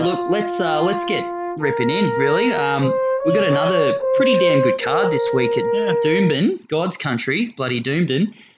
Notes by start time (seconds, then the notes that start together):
0.00 F4
1.59 A#4
2.81 C5
3.19 C#5
4.00 C5
4.80 A#4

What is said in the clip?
look, let's uh, let's get ripping in. Really, um, we've got another pretty damn good card this week at Yeah. Doomben, God's country, bloody Doomben.